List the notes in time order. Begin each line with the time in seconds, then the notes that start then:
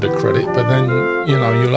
0.00 E3 B3 G4
0.21 C4
0.45 F3 D4 D5
0.67 G3 F4
0.86 A3 C4 F5
1.26 G3 G4 A#4 E5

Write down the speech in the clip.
the credit, but then you know you'll